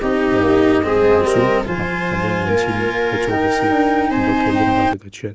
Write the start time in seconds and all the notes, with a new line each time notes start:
0.00 C4 D#4 G4 D#5
0.41 A#3
0.83 G#3 C4 G#4
1.23 G3 A#4
1.64 F3 F4 C5 G#5
2.46 A#3 A#4
3.29 D#4 G5
3.70 D4
4.09 C4 C5 G#5
4.54 G5